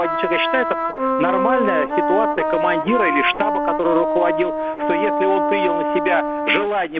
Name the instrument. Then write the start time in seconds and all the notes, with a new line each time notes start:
trombone
0.00 E4
0.95 C4
1.89 D4
2.39 D#4
2.86 F4
3.37 D4
3.82 D#4
4.77 D4